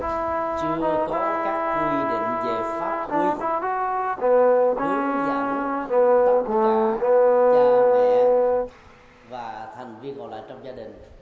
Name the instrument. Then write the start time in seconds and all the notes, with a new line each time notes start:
trombone
0.00 E4
0.80 D#4
1.12 E4
3.08 D4
3.39 E4
3.61 F#4
4.20 B3
4.78 C#4
5.88 B3
6.47 A3
6.99 B3